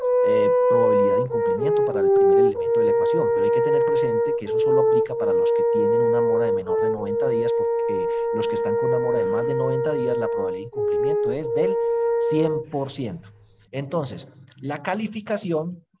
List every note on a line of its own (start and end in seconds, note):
0.00 1.26 B4
1.30 1.58 A#4
1.58 1.89 G#4
1.90 2.53 G4
2.54 4.44 A#4
4.45 5.08 A4
5.08 6.65 A#4
6.65 6.97 A4
6.98 10.73 A#4
10.73 11.36 G#4
11.41 12.67 A#4